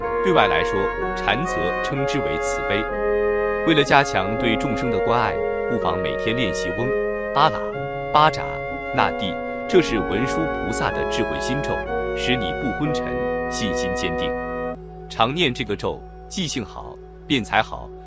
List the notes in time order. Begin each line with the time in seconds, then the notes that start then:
0.00 A#3 F4 A#4 C#5
0.97 F#3 F#4
1.44 C5 D#5
1.89 C#4 C#5 F5
1.95 G#4
2.88 G#3 C5 D#5
3.85 C#4 C#5 F5
4.35 C4
4.81 A#3 A#4
5.33 G#3
5.78 F#3 D#5
6.77 G#3 G#4 C5
7.72 C#3 C#5 F5
8.70 C#4
8.96 B3
9.67 A#3 C#4
9.94 F#5
10.88 G#3 E4 G#5
11.86 A#3 F#4 F#5
12.83 B3 B4 D#5